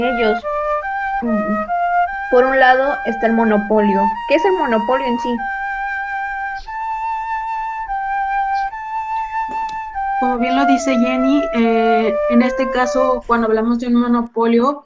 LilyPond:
\new Staff \with { instrumentName = "flute" } { \time 4/4 \tempo 4 = 145 f''4 d''4 g''4 dis''4 | f''4 g''2.~ | g''4 a''4 ais''2~ | ais''4 g''2. |
a''2. g''4~ | g''4 a''2. | g''4 f''4 e''2 | f''4 d''4 c''4 d''4 | }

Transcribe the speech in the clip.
ellos. Mm, por un lado está el monopolio. ¿Qué es el monopolio en sí? Como bien lo dice Jenny, eh, en este caso, cuando hablamos de un monopolio,